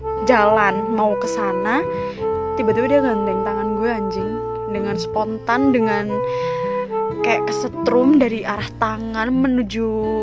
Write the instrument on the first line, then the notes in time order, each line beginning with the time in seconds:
saxophone
0.00 A4
1.06 B4
2.14 A4
5.49 G#4
5.75 A4
6.07 B4
6.87 A4
7.14 G#4
7.70 E4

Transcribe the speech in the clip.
jalan mau ke sana tiba-tiba dia gandeng tangan gue anjing. Dengan spontan dengan kayak kesetrum dari arah tangan menuju